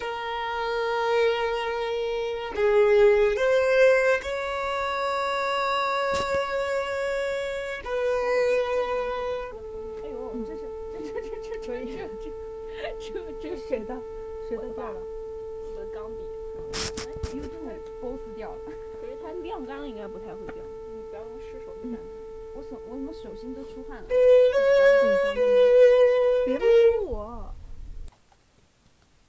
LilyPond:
\new Staff \with { instrumentName = "violin" } { \time 4/4 \tempo 4 = 71 ais'2. gis'4 | c''4 cis''2.~ | cis''4~ cis''16 b'2 a'8.~ | a'1~ |
a'1~ | a'1~ | a'1~ | a'8 b'8 cis''4 b'4. ais'8 | }